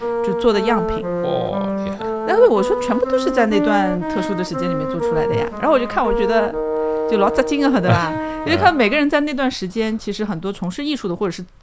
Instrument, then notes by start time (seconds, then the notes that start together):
bassoon
0.00 A#3
0.51 A3
1.01 F3
1.50 G3
1.97 A3
2.53 B3
3.02 C4
3.49 D4
3.99 D#4
4.52 C4
4.98 A#3
5.50 G#3
6.02 A#3
6.50 D#3
8.00 D#4
8.50 G#3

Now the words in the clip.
就做的样品，哦，厉害！然后我说全部都是在那段特殊的时间里面做出来的呀，然后我就看我觉得就老扎劲啊，对吧？因为看每个人在那段时间，其实很多从事艺术的或者是